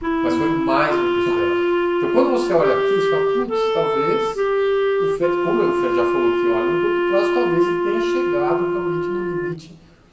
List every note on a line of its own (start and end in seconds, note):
0.01 0.87 E4
0.87 2.59 F4
2.59 3.46 G4
3.48 4.35 A4
4.35 5.19 G4
5.19 9.54 F4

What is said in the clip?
mas foi mais do que tá. esperava. Então, quando você olha aqui, você fala, putz, talvez o FED, como o FED já falou que olha no curto prazo, talvez ele tenha chegado realmente no limite